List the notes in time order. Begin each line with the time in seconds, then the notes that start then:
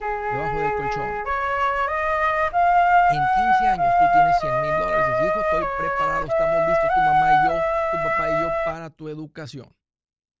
0.00 G#4
1.25 C#5
1.87 D#5
2.52 F5
3.13 F#5
3.77 F5
4.39 D#5
5.61 C#5
6.28 E5
6.89 F#5
7.48 E5